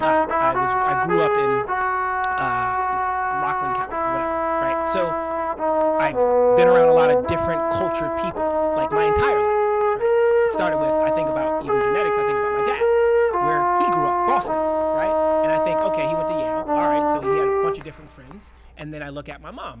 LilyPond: \new Staff \with { instrumentName = "trombone" } { \time 4/4 \tempo 4 = 108 dis'8 e'8 fis'4 gis'4 fis'4~ | fis'2. e'4~ | e'2 dis'4 b4~ | b4 e'2 dis'4 |
gis'2 ais'4 dis'4~ | dis'4 gis'2 ais'4 | f'2 dis'2~ | dis'2 d'4 g'4 | }